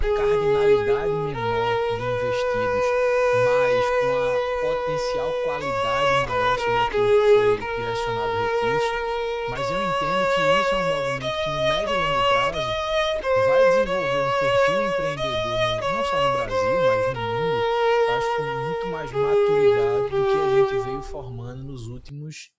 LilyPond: \new Staff \with { instrumentName = "violin" } { \time 4/4 \tempo 4 = 91 gis'2 ais'4 b'4~ | b'1~ | b'8 cis''4 b'8 ais'8 gis'4 ais'8~ | ais'2~ ais'8 cis''4.~ |
cis''4 dis''4 cis''4 dis''4 | c''4 cis''2 dis''4 | cis''4 c''4 ais'2~ | ais'4 gis'4. g'4. | }